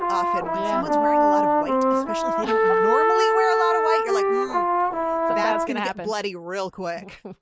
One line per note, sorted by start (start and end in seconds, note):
0.00 0.41 F4
0.44 0.85 E4
0.85 1.65 D4
1.65 2.05 C4
2.05 2.45 E4
2.46 4.07 A4
4.07 4.47 G4
4.52 4.92 F4
4.92 5.69 E4